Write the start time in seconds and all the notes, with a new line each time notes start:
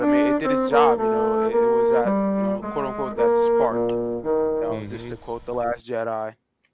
0.00 D4
0.43 C4
0.70 A#3
0.96 A3
1.51 A#3
2.04 G3
2.61 G#3
3.16 A#3
3.68 A#2
4.22 D#3